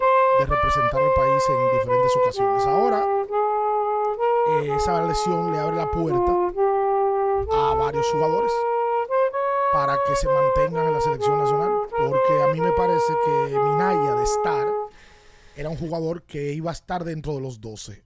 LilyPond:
\new Staff \with { instrumentName = "saxophone" } { \time 4/4 \tempo 4 = 129 c''4 d''4 c''2 | b'4 g'2 gis'4~ | gis'4 ais'4 gis'2~ | gis'4 f'4 g'2 |
a'4 ais'2~ ais'8 c''8 | cis''2 c''4 ais'4 | gis'4. ais'8 c''4 ais'4~ | ais'4 gis'2. | }